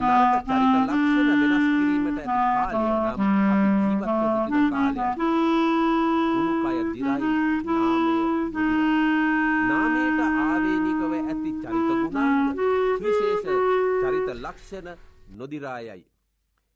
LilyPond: \new Staff \with { instrumentName = "clarinet" } { \time 4/4 \tempo 4 = 134 b4 c'4 d'2~ | d'4 b4 a4 g4~ | g4 a4 d'8 cis'8 b8 e'8~ | e'2.~ e'8 cis'8 |
dis'4 e'2 dis'4~ | dis'1~ | dis'2 e'4 cis'4 | fis'4 gis'4 fis'2 | }